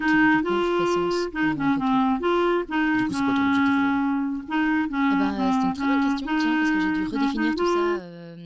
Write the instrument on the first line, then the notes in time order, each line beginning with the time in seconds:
clarinet
0.00 D#4
0.42 F4
1.32 D#4
1.56 C#4
1.78 C4
2.20 F4
2.68 D#4
3.09 C#4
4.47 D#4
4.88 C#4
5.34 C4
5.75 C#4
6.24 D#4
7.10 C#4
7.34 D#4
7.55 F4